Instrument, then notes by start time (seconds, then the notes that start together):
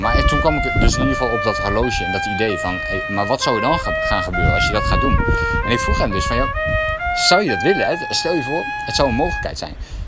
trumpet
0.01 D5
0.46 F5
0.92 D5
1.82 G5
2.48 D#5
3.40 C5
3.83 D#5
4.32 F5
4.73 C#5
5.18 A#4
5.62 C5
6.10 C#5
6.53 D#5
6.98 F5
7.47 G5
7.90 G#5